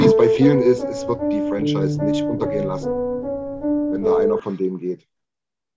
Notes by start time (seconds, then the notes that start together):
0.00 A3
0.40 B3
0.78 C#4
1.18 D4
1.57 D3
1.98 D4
2.41 C#4
2.82 B3
3.22 C#4
3.61 D4
4.02 A3